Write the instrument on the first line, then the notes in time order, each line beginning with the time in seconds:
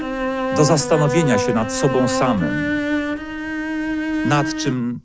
cello
0.00 C4
0.76 B3
1.60 C4
2.38 D4
3.17 D#4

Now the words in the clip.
do zastanowienia się nad sobą samym, nad, czym,